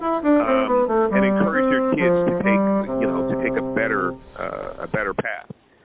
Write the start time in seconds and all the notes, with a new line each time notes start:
0.00 E4
0.22 D4
0.45 C4
0.66 B3
0.87 A3
1.10 G3
1.51 C4
1.99 F3
2.42 G3
2.84 C3